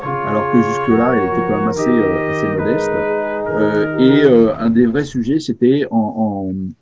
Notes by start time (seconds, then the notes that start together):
0.00 C#3 F4 C#5
0.06 G#4
0.89 F#3 F#4 A#4
1.31 F3
1.74 D#3 G4 D#5
2.57 G#3 D#4 B4
3.04 G#4
3.45 D#3 A#4
3.91 G4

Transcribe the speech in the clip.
alors que jusque-là, elle était quand même assez, euh, assez modeste. Euh, et euh, un des vrais sujets, c'était en, en